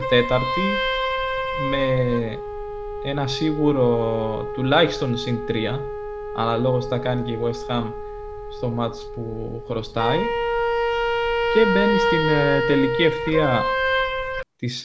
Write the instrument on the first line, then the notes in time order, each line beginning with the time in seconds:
oboe
0.00 C5
2.21 G#4
9.98 A#4
13.32 C5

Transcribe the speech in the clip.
τέταρτη, με ένα σίγουρο τουλάχιστον συν τρία, αναλόγως θα κάνει και η West Ham στο μάτς που χρωστάει και μπαίνει στην ε, τελική ευθεία της